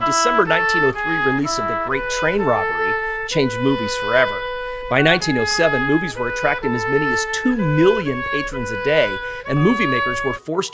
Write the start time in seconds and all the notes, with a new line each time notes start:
0.00 E4
0.45 A4
0.94 G#4
1.43 E4
1.90 B4
2.38 A4
3.31 B4
4.95 F#4
5.19 G#4
6.15 B4
6.61 A4
7.58 B4
8.04 C#5
8.52 B4
9.44 C#5